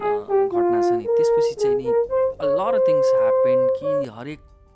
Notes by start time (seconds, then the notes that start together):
0.00 G#4
0.28 G4
0.51 F4
1.04 A#4
1.57 G#4
1.84 A#4
2.09 C5
2.39 C#5
2.63 C5
3.81 C#5